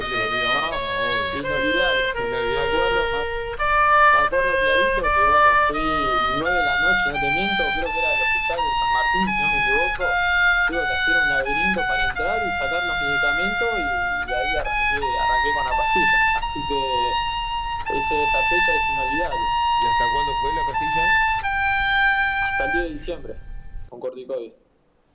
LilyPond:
\new Staff \with { instrumentName = "oboe" } { \time 4/4 \tempo 4 = 84 dis''4 cis''4 c''4 ais'4~ | ais'4 d''4 c''4 d''4 | dis''4 f''4 g''4 a''4 | ais''4 gis''4 f''4 fis''4 |
gis''8 fis''8 f''2. | fis''8 gis''8 ais''4 a''4 ais''4~ | ais''4 a''2 ais''4~ | ais''4 a''4 g''2 | }